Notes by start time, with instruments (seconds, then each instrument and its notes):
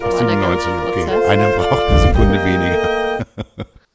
0.00 tuba A#3, horn F4, violin A#4, flute D5
1.07 tuba A3, violin C5, flute F5
1.59 violin D5
2.13 tuba G3, horn A#3, violin D#5, flute G5
2.67 tuba A3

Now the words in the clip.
Ach, 97, okay. Einer braucht eine Sekunde weniger.